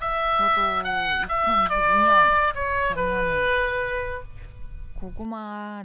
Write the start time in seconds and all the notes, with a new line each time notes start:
0.00 E5
0.83 F#5
1.28 E5
1.69 D5
2.54 C#5
2.95 B4